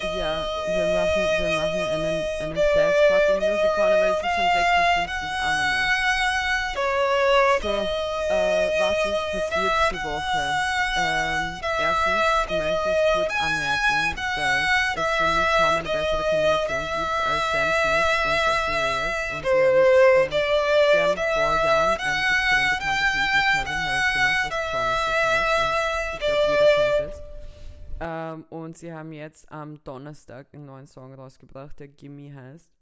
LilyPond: \new Staff \with { instrumentName = "violin" } { \time 4/4 \tempo 4 = 71 dis''2. d''4 | dis''4 f''4 fis''2 | cis''4 dis''2~ dis''16 e''8 fis''16~ | fis''4.~ fis''16 e''4 dis''4 gis''16~ |
gis''8. fis''4 e''4 dis''4 e''16~ | e''2. c''4 | d''4 e''4 fis''4 g''4 | fis''4 e''2 d''4 | }